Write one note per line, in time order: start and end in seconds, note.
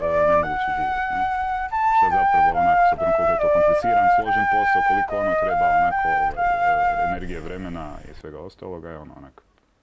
0.00 0.42 D5
0.42 1.69 F#5
1.71 2.10 A5
2.10 2.53 G5
2.53 2.95 F5
2.97 3.38 E5
3.38 3.81 D5
3.81 4.23 F5
4.24 5.08 G5
5.08 5.49 D#5
5.49 5.90 F5
5.90 6.33 G5
6.35 7.20 F5